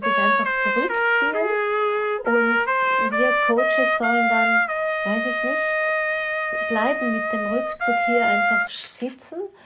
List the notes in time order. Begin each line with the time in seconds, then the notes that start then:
0.02 C#5
0.44 C5
0.89 A#4
1.34 G#4
2.25 A#4
2.66 C5
3.11 D5
3.56 D#5
4.02 F5
4.67 D#5
7.79 F5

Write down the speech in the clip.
sich einfach zurückziehen und wir Coaches sollen dann, weiß ich nicht, bleiben mit dem Rückzug hier einfach sitzen